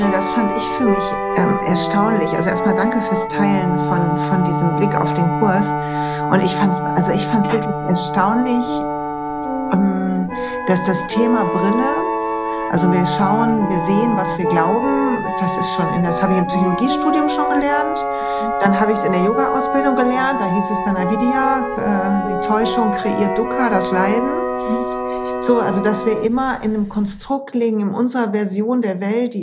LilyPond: <<
  \new Staff \with { instrumentName = "flute" } { \time 4/4 \tempo 4 = 73 d''2 e''2 | fis''1~ | fis''1~ | fis''8 gis''4 a''2 fis''8~ |
fis''8 gis''4 a''2 gis''8~ | gis''8 fis''4 f''2 fis''8~ | fis''8 a''4 gis''4 fis''4. | e''8 dis''2.~ dis''8 | }
  \new Staff \with { instrumentName = "saxophone" } { \time 4/4 a'4 b'2 a'4~ | a'1~ | a'1~ | a'8 b'4 cis''2 a'8~ |
a'8 b'4 a'8 b'8 cis''4 d''8 | cis''4 b'8 cis''2~ cis''8~ | cis''2.~ cis''8 b'8 | ais'8 b'2.~ b'8 | }
  \new Staff \with { instrumentName = "saxophone" } { \time 4/4 fis'4 g'2 cis'4 | d'1~ | d'1~ | d'4. e'2 d'8~ |
d'4. cis'4 fis'4. | f'8 fis'4 gis'2 cis'8~ | cis'8 fis'4 gis'4 cis'4 fis'8~ | fis'1 | }
  \new Staff \with { instrumentName = "tuba" } { \time 4/4 d'4 g4 e4 a4 | d1~ | d2~ d8 d'4 c'8~ | c'8 b4 a2 d8~ |
d8 e4 a8 gis8 fis4 b8 | cis'8 d'4 cis'2 a8 | gis8 fis4 cis'8 b8 ais8 gis8 fis8~ | fis8 b2.~ b8 | }
>>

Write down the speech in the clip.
Ne? Das fand ich für mich ähm, erstaunlich. Also erstmal danke fürs Teilen von, von diesem Blick auf den Kurs. Und ich fand es, also ich wirklich erstaunlich, ähm, dass das Thema Brille also wir schauen, wir sehen, was wir glauben. Das ist schon in das habe ich im Psychologiestudium schon gelernt. Mhm. Dann habe ich es in der Yoga-Ausbildung gelernt. Da hieß es dann Avidya, äh, die Täuschung kreiert Dukkha, das Leiden. So, also dass wir immer in einem Konstrukt liegen, in unserer Version der Welt, die